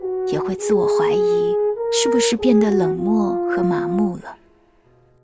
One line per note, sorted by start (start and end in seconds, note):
0.00 0.58 F#4
0.58 1.76 G#4
1.76 2.36 A#4
2.39 2.68 G#4
2.68 2.97 F#4
2.97 4.17 F4